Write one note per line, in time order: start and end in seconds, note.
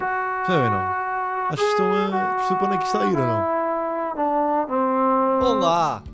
0.00 1.56 F#4
1.56 2.08 G#4
2.11 3.13 F#4
3.13 4.15 E4
4.15 4.67 D4
4.67 5.72 C4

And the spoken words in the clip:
Percebem, não? Acho que estão a perceber para onde é que isto está a ir ou não? Olá!